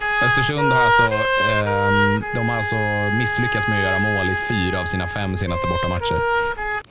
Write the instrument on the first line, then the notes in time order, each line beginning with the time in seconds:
oboe
0.00 G#4
0.57 A#4
1.10 C5
1.65 A#4
2.21 G#4
5.46 C5
6.00 A#4
6.56 G#4